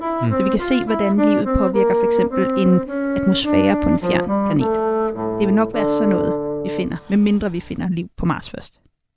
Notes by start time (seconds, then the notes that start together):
0.00 E4
0.29 C4
0.58 F4
0.86 E4
1.16 D4
1.44 C4
1.72 A#3
2.29 C4
2.86 C#4
3.43 D4
4.01 F3
4.26 G3
4.59 A3
5.13 A2
5.72 D3